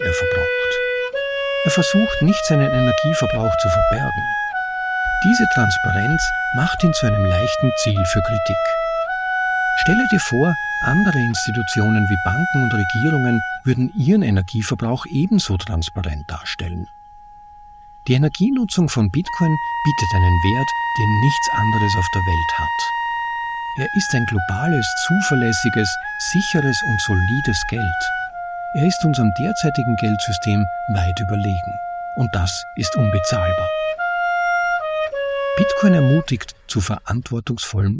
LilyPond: \new Staff \with { instrumentName = "clarinet" } { \time 4/4 \tempo 4 = 53 b'4 cis''4 dis''4 e''8 gis''8 | fis''2 dis''4 e''4 | fis''4 gis''4 fis''2 | gis''1~ |
gis''4 ais''2.~ | ais''4 gis''8 fis''4. gis''4~ | gis''8 fis''8 f''2.~ | f''4 dis''4 f''8. dis''16 cis''4 | }